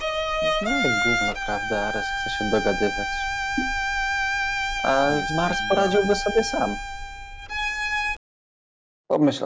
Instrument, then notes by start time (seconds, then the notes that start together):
violin
0.00 D#5
0.65 F5
1.34 G5
7.48 G#5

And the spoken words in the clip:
No jak gówno, prawda? Ares chce się dogadywać. A Jest Mars poradziłby sobie sam. Pomyśl